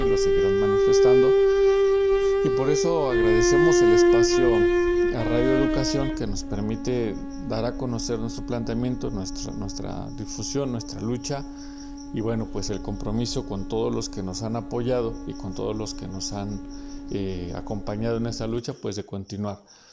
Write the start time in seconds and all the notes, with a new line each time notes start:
0.00 G4
3.09 F4
5.17 D#4
6.21 C#4